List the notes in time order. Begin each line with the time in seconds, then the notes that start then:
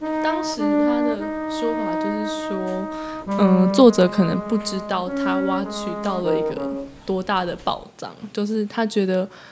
0.00 D#4
0.57 D4
1.19 D#4
3.26 G3
3.86 G#3
5.05 C#4
5.63 G#3
6.22 D#3
6.54 C#3